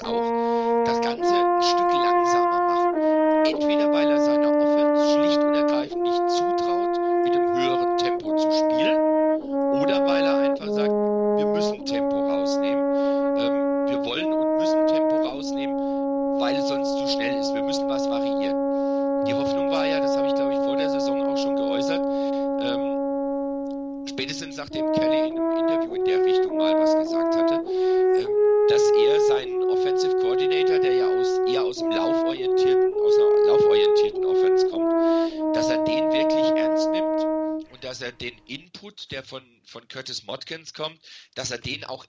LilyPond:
\new Staff \with { instrumentName = "horn" } { \time 4/4 \tempo 4 = 51 ais4 f'4. dis'8 d'4~ | d'4 f'2 dis'4 | cis'4 gis4 cis'2 | dis'4 cis'2.~ |
cis'1~ | cis'4 dis'8 e'8 fis'8 dis'8 e'8 fis'8 | gis'4 fis'2 e'8 fis'8 | gis'4 fis'8 e'8 dis'2 | }